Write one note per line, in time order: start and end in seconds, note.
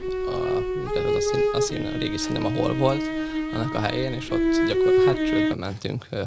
0.00 0.86 F#4
0.86 1.69 G#4
1.69 4.26 D#4
4.30 4.72 E4
4.72 5.13 F#4
5.13 5.53 D#4